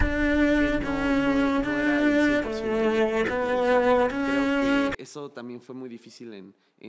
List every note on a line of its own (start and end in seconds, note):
0.00 0.80 D4
0.83 1.64 C#4
1.64 2.43 D4
2.43 3.25 A3
3.29 4.10 B3
4.10 4.92 C#4